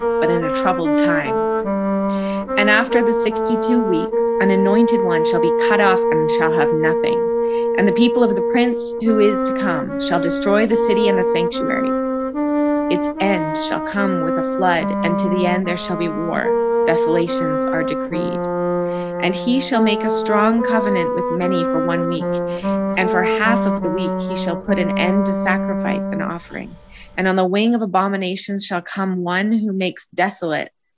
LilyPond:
\new Staff \with { instrumentName = "bassoon" } { \time 4/4 \tempo 4 = 73 ais8 c'8 d'8 a8 g4 c'8 ais8 | a4 ais2.~ | ais2. c'4 | cis'4 ais4 c'4 d'4 |
dis'4 c'4 g4 gis4 | ais4 c'4 f2 | a4 b4 c'4 f8 g8 | a8 g8 fis4 g2 | }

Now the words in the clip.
but in a troubled time. And after the 62 weeks, an anointed one shall be cut off and shall have nothing. And the people of the prince who is to come shall destroy the city and the sanctuary. Its end shall come with a flood, and to the end there shall be war. Desolations are decreed. And he shall make a strong covenant with many for one week, and for half of the week he shall put an end to sacrifice and offering. And on the wing of abominations shall come one who makes desolate